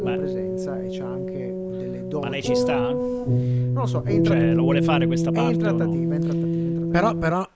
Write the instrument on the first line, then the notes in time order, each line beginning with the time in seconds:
tuba
0.00 F#3
2.45 B3
3.26 B2
4.09 E3